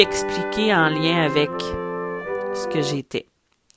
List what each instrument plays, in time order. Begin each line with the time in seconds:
0.00 tuba G3, trombone D4, horn G4, trumpet B4
0.75 tuba E3, trombone C4, trumpet C5
1.48 tuba F3, horn A4, trumpet D5
2.24 tuba G3, trombone B3, horn G4
2.61 horn F4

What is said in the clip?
expliquer en lien avec ce que j'étais.